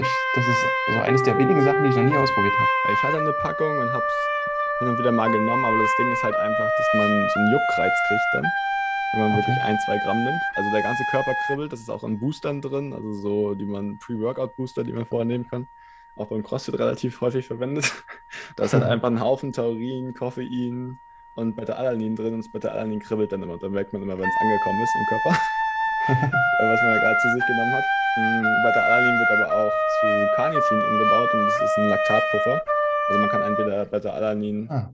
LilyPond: \new Staff \with { instrumentName = "trumpet" } { \time 4/4 \tempo 4 = 57 c''4 g'4 c''4 d''4~ | d''4 c''4 dis''4 f''4 | g''2 gis''4 ais''4~ | ais''1~ |
ais''1~ | ais''2. a''4~ | a''4 f''4 g''4 f''4 | dis''4 d''4 dis''4 d''4 | }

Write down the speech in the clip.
Ich, das ist so eines der wenigen Sachen, die ich noch nie ausprobiert habe. Ich hatte eine Packung und habe es hin und wieder mal genommen, aber das Ding ist halt einfach, dass man so einen Juckreiz kriegt dann, wenn man okay. wirklich ein, zwei Gramm nimmt. Also der ganze Körper kribbelt, das ist auch in Boostern drin, also so, die man Pre-Workout-Booster, die man vorher nehmen kann, auch beim CrossFit relativ häufig verwendet. da ist halt einfach ein Haufen Taurin, Koffein und Beta-Alanin drin und das Beta-Alanin kribbelt dann immer. Dann merkt man immer, wenn es angekommen ist im Körper, was man da gerade zu sich genommen hat. Hm, Beta-Alanin wird aber auch zu Carnitin umgebaut und das ist ein Laktatpuffer. Also man kann entweder Beta-Alanin ah.